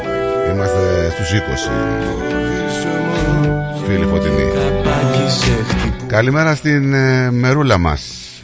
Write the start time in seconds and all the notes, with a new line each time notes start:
0.00 E4 G4 B4 E5
0.54 B3 F#4 D5
1.08 E4 G5
1.64 C#4 A4
2.18 D4 F#5
3.25 D3
3.77 G3 B4 D5
4.27 G4
4.85 C3 C5 E5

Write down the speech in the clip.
Είμαστε στους 20 Φίλοι φωτεινοί Καλημέρα στην ε, μερούλα μας